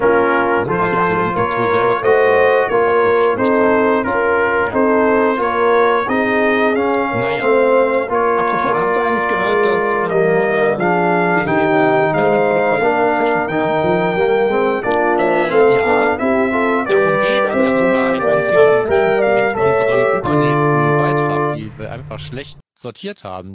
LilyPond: <<
  \new Staff \with { instrumentName = "trumpet" } { \time 4/4 \tempo 4 = 89 ais'4 c''4 cis''4 dis''4 | cis''4 c''4 ais'4 c''4 | cis''4 dis''4 f''2 | cis''4 d''2 dis''4 |
f''4 g''4 f''2 | g''2 d''8 e''8 f''4 | e''4 d''4 e''4 d''4 | g''8 f''8 e''4 d''2 | }
  \new Staff \with { instrumentName = "horn" } { \time 4/4 f'4 a'4 ais'4 c''4 | ais'4 a'4 ais'4 a'4 | ais'4 gis'4. ais'8 c''4 | ais'1 |
gis'4 g'4 c''4 ais'4~ | ais'2 f'4 a'4 | g'8 a'8 b'4 c''4 d''4 | e''8 d''8 cis''4 a'2 | }
  \new Staff \with { instrumentName = "trombone" } { \time 4/4 cis'4 f'2 fis'4 | f'4 dis'4 f'4 dis'4 | f'4 dis'4 cis'4 c'4 | f'2. ais4 |
d'4 dis'2 d'4 | dis'4 ais8 c'8 d'4 c'8 d'8 | e'8 f'8 g'2~ g'8 a'8 | ais'4 a'8 g'8 f'2 | }
  \new Staff \with { instrumentName = "tuba" } { \time 4/4 ais4 f4 ais4 a4 | ais4 c'4 cis'4 c'4 | ais4 c'4 cis'4 a4 | ais2 gis4 g4 |
f4 dis4 gis4 ais4 | dis8 f8 g8 gis8 ais4 a8 b8 | c'4 g4 c'4 ais8 a8 | g4 a4 d2 | }
>>